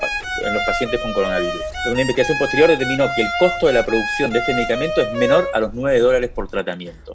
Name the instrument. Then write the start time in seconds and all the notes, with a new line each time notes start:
violin
0.00 G#5
0.23 F#5
0.42 F5
0.85 D#5
1.73 F#5
1.94 A#5
2.17 G#5
2.79 F#5
2.98 F5
3.65 F#5
3.88 G#5
4.30 F5
4.72 D#5
5.14 C#5